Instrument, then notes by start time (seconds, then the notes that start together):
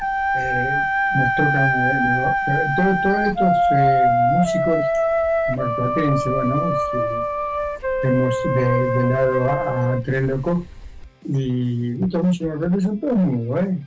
flute
0.00 G5
3.34 F5
4.44 E5
5.56 D5
7.82 C5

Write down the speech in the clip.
Eh, nos tocan eh, todos estos músicos marplatenses, bueno, tenemos de, de lado a, a Tres Locos y estos músicos marplatenses son todos mudos, ¿eh?